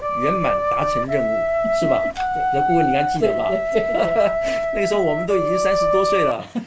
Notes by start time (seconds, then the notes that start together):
0.00 D5
1.07 E5
2.14 F#5
3.20 E5
5.28 D5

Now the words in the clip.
圆满达成任务是吧？对，那顾问你还记得吧？对对。那个时候我们都已经三十多岁了，